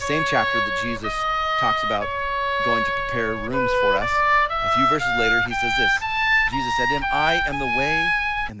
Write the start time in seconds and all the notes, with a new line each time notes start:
0.00 C#5
1.02 D#5
2.00 C#5
3.52 B4
4.00 D5
4.49 E5
4.99 F5
5.50 G5
6.00 A5
6.51 A#5
7.01 G5
7.51 G#5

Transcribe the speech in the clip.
same chapter that Jesus talks about going to prepare rooms for us. A few verses later, he says this Jesus said to him, I am the way and